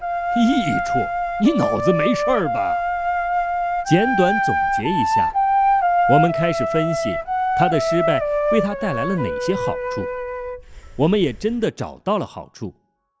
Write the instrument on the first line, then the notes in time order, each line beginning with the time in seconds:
flute
0.00 F5
1.45 D5
2.42 F5
3.84 G5
4.83 A5
5.33 G5
5.81 F5
6.27 E5
7.24 F#5
7.71 E5
8.20 D5
8.69 C#5
9.16 B4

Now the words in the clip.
：“益处？你脑子没事儿吧？”简短总结一下，我们开始分析。他的失败为他带来了哪些好处？我们也真的找到了好处。